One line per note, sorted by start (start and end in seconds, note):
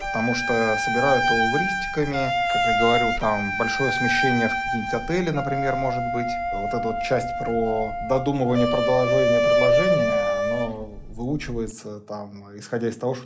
0.00 2.13 G5
2.13 3.20 F5
3.20 5.33 G5
5.33 8.54 F5
8.54 10.69 D5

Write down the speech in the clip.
Потому что собирают его эвристиками, как я говорю, там большое смещение в какие-нибудь отели, например, может быть. Вот эта вот часть про додумывание продолжения предложения, оно выучивается там, исходя из того, что